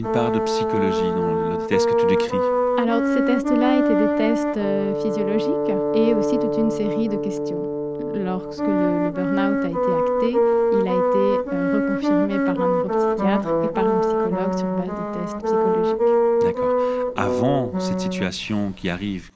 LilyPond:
\new Staff \with { instrumentName = "bassoon" } { \time 4/4 \tempo 4 = 105 a2. ais4 | b4 cis'4 d'2 | d1~ | d2. d'4 |
cis'4 b4 ais4 b4 | cis'4 d'8 cis'8 b8 a8 g8 e8 | a4 fis4 gis4 a4 | ais4 b4 b,4 fis4 | }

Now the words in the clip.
une part de psychologie dans les tests que tu décris? Alors, ces tests-là étaient des tests euh, physiologiques et aussi toute une série de questions lorsque le, burn-out a été acté, il a été euh, reconfirmé par un neuropsychiatre et par une psychologue sur base de tests psychologiques. D'accord. Avant cette situation qui arrive,